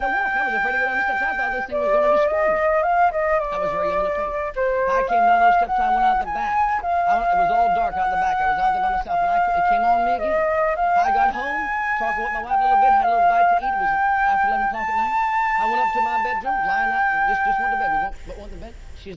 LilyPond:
\new Staff \with { instrumentName = "flute" } { \time 4/4 \tempo 4 = 106 g''2. d''4 | dis''4 f''8 dis''8 d''2 | c''4 f''4 fis''4 gis''4 | f''2 fis''2 |
f''2 dis''4 f''8 g''8 | gis''2 g''4 f''4 | g''2 a''2~ | a''4 g''2. | }